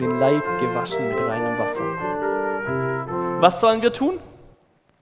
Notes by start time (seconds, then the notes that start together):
0.00 A3 E4 A4 C5
0.44 F3 F4
0.88 G3 A#3 G4 E5
1.10 A3 C4
1.31 A#3 D4 F4 D5
1.55 A#4
1.75 E3 G4 C5
1.98 F#3 D4 A4
2.20 G3 A#4
2.65 C3 E4 G4
3.06 F3 C4 F4 A4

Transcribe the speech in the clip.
den Leib gewaschen mit reinem Wasser. Was sollen wir tun?